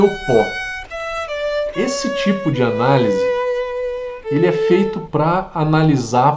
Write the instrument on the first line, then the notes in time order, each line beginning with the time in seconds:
violin
0.00 F#5
0.90 E5
1.28 D5
1.73 C#5
2.53 B4
4.22 A4